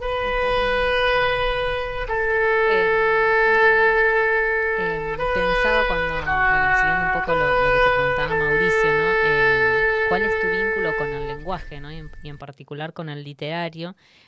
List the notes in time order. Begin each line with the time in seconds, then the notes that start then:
0.00 B4
2.08 A4
5.18 B4
6.25 F#4
7.27 B4
8.29 A4